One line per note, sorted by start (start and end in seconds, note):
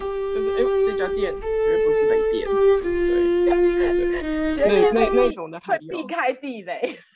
0.00 1.41 G4
1.41 2.45 A4
2.45 2.80 G4
2.83 4.21 F4
4.21 4.57 D#4
4.59 4.95 G#4
4.96 5.30 G4